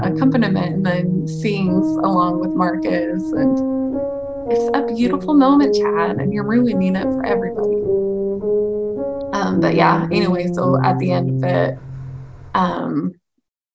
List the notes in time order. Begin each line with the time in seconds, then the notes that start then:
0.00 D#3
1.67 D#4
3.35 C4
3.93 C#4
4.46 A#3
5.03 F#3
5.58 G#3
6.15 C#3
6.70 C#4
7.01 C4
7.26 A#3
7.54 G#3
7.84 G3
8.40 G#3
8.96 C#4
9.53 E3
10.10 F3
10.62 C3